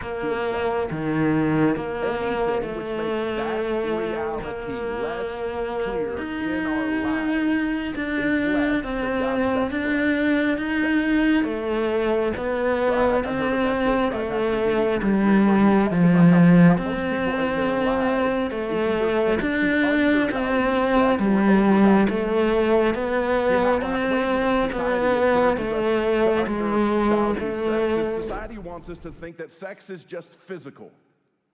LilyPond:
\new Staff \with { instrumentName = "cello" } { \time 4/4 \tempo 4 = 68 ais4 dis4 ais4 a4~ | a4 ais2 dis'4~ | dis'4 d'4 c'4 d'4 | dis'4 a4 b4 c'4 |
a4 g4 f4 c'4~ | c'4 a4 d'4 c'4 | g4 a4 b4 c'4 | b4 a4 gis4 a4 | }